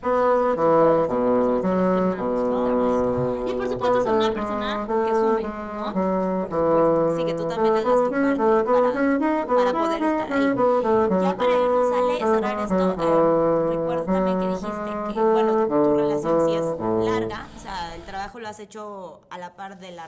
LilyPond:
\new Staff \with { instrumentName = "bassoon" } { \time 4/4 \tempo 4 = 111 b4 e4 b,4 fis4 | b,2. b8 a8 | gis4 a4 gis4 fis4 | e2 a8 b8 cis'8 a8 |
b8 cis'8 dis'8 b8 e'8 dis'8 cis'8 b8 | a8 fis8 b4. a8 gis8 fis8 | e2 fis4 gis4 | a4 d4 e4 a,4 | }